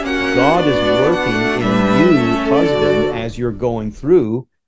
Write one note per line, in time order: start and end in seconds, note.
0.00 0.55 A#3
0.00 0.53 C#4
0.00 1.64 F#4
0.00 0.57 F#5
0.54 1.33 B3
0.54 2.12 D4
0.54 1.10 D5
1.12 1.60 F#5
1.33 1.60 A3
1.60 2.12 G3
1.60 2.14 B4
1.60 2.52 E5
2.12 2.63 A3
2.12 2.70 C#4
2.12 3.20 A4
2.53 3.19 D5
2.63 3.16 D3
2.70 3.23 F#4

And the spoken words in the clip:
God is working in you, husband, as you're going through